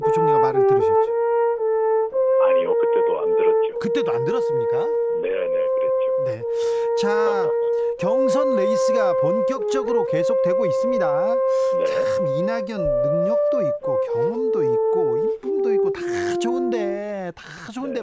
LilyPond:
\new Staff \with { instrumentName = "horn" } { \time 4/4 \tempo 4 = 113 a'4 g'8 a'8 ais'4 a'4 | c''4 ais'4 a'4 ais'4~ | ais'2 c''2 | ais'2. c''4~ |
c''2 gis'8 ais'8 c''4~ | c''1 | d''2 c''8 ais'8 a'4~ | a'4 g'4 f'2 | }